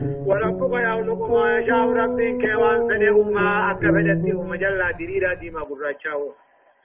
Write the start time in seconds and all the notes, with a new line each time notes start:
0.00 C#3
0.42 F#3
1.28 A#3
1.67 B3
2.55 A#3
2.94 G#3
3.37 F#3
3.81 E3
4.21 F#3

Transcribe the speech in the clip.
وربك يخلق ما يشاء رب كيوان فدئوا ما أكفلت جل دريرا ديما برشاو